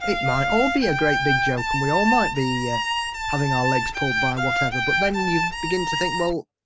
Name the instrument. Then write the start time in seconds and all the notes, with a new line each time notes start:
violin
0.00 F5
0.81 G5
1.56 A5
2.35 A#5
3.14 A5
3.94 G5
4.36 F5
4.70 G5
5.14 A5
5.52 A#5